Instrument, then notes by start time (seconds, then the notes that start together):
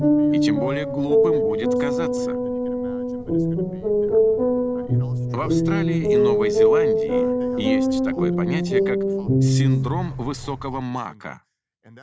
tuba
0.00 D4
0.54 C#4
1.08 A3
1.62 B3
3.28 E3
3.55 F#3
3.82 G#3
4.10 A3
4.37 B3
4.88 B2
5.46 E3
6.02 G#3
6.53 A3
7.08 B3
7.63 C4
8.16 F3
8.69 G3
9.27 C3